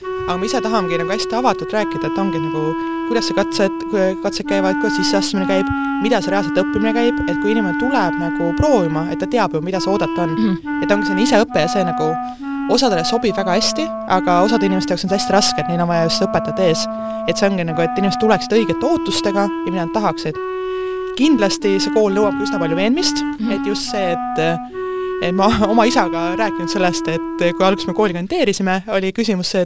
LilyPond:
\new Staff \with { instrumentName = "clarinet" } { \time 4/4 \tempo 4 = 68 fis'2 e'2~ | e'4 d'4 cis'4 d'4~ | d'2. e'4 | d'4 b4 cis'8 b8 a4 |
d'4 b4 a2 | b4 e'2 fis'4 | e'8 d'8 cis'4 d'8 cis'8 b4 | fis'4 e'2. | }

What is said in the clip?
aga me ise tahamegi nagu hästi avatult rääkida, et ongi nagu, kuidas see katsed, katsed käivad, kuidas sisseastumine käib, mida see reaalselt õppimine käib, et kui inimene tuleb nagu proovima, et ta teab ju, mida see oodata on mm. -hmm. et ongi selline iseõpe ja see nagu osadele sobib väga hästi, aga osade inimeste jaoks on see hästi raske, et neil on vaja just õpetajat ees. et see ongi nagu, et inimesed tuleksid õigete ootustega ja mida nad tahaksid. kindlasti see kool nõuab ka üsna palju veenmist mm, -hmm. et just see, et et ma oma isaga rääkinud sellest, et kui alguses me kooli kandideerisime, oli küsimus see,